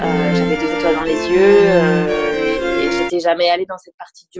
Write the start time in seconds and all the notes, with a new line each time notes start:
0.00 F3 C4 A4 F5
0.53 A#3 D4 A#4
1.04 A3 F4 C5 A5
1.32 G3
1.58 F3
2.07 A#3 C#5 G5
2.32 C4 E4 C5
2.58 C#4 F4 F5
2.85 A#4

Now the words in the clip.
j'avais des étoiles dans les yeux et, et j'étais jamais allée dans cette partie du